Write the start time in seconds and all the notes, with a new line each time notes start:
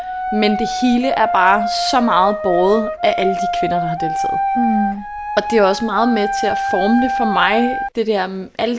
0.00 F#5
1.00 F5
1.97 D#5
2.96 F5
3.95 G5
4.94 G#5
5.92 G5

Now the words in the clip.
Men det hele er bare så meget båret af alle de kvinder, der har deltaget. Mm. Og det er også meget med til at forme det for mig, det der, alle